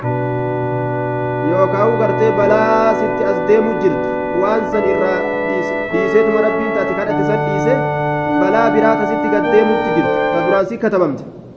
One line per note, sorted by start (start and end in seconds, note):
0.00 2.37 B2
0.00 5.88 D4
0.00 4.75 F#4
0.00 4.72 B4
2.40 4.72 B3
4.72 5.89 G#3
4.72 5.92 B4
4.72 7.07 E5
5.89 7.06 A3
5.89 7.05 C#4
5.89 9.44 A4
7.05 8.24 D3
7.05 10.58 D4
7.05 9.43 F#5
8.25 9.43 D4
9.43 10.01 A#3
9.43 10.01 A#4
9.43 10.60 G5
10.01 10.60 A3
10.01 10.60 C5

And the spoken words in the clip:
yookaan gartee balaa sitti as deemu jirtu waan san irraa dhiiseetuma rabbiin taati kadhate san dhiise balaa biraa tasitti gad deemutti jirtu ta duraan si katabamte